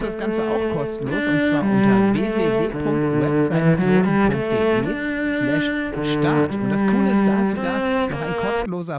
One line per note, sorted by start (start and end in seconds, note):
0.00 1.06 A3
1.11 1.61 D4
1.61 2.15 G3
2.16 2.71 A3
2.72 3.51 D3
3.51 3.78 E3
3.78 4.04 F#3
4.04 4.31 G3
4.32 4.84 A3
4.84 5.92 D4
5.95 6.49 D3
6.49 7.56 G3
7.56 8.10 C4
8.12 8.66 A#3